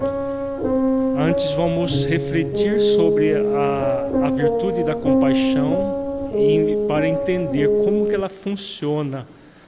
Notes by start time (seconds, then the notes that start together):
0.00 C#4
0.63 C4
1.26 C#4
1.90 C#3
2.52 G#3
3.79 C#4
4.12 C4
4.39 A#3
5.04 C4
5.68 C#4
6.31 G#3
6.95 C#4
7.56 G#3